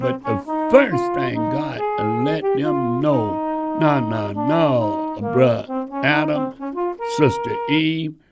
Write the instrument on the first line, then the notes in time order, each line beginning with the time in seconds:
saxophone
0.00 C4
0.21 C#4
0.45 D#4
0.88 F4
1.31 D#4
1.76 G#4
2.38 G4
2.60 F4
3.06 D#4
4.32 D4
4.76 D#4
5.18 A#3
5.66 C4
5.88 C#4
6.08 D#4
6.31 C4
6.57 C#4
6.73 F4
6.98 A#4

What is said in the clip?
But the first thing God let them know, no, no, no, bruh, Adam, Sister Eve,